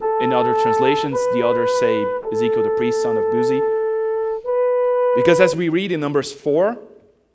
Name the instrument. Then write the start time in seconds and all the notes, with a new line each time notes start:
horn
0.01 A4
1.11 B4
2.23 A4
4.44 B4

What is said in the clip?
In other translations, the others say Ezekiel, the priest, son of Buzi. Because as we read in Numbers 4,